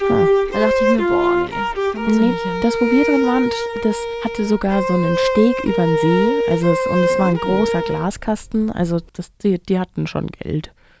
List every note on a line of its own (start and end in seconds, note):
0.00 0.49 G4
0.52 0.98 C5
0.98 1.47 F4
1.51 1.75 A#4
1.75 1.96 G4
1.96 4.64 A#4
4.70 5.65 C5
5.65 6.61 A#4
6.61 7.34 C5
7.34 8.08 A#4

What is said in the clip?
Ha. Da dachte ich mir, boah, nee, da muss Nee, nicht hin. das, wo wir drin waren, das hatte sogar so einen Steg über den See. Also es, und es war ein Oh. großer Glaskasten. Also das, die, die hatten schon Geld.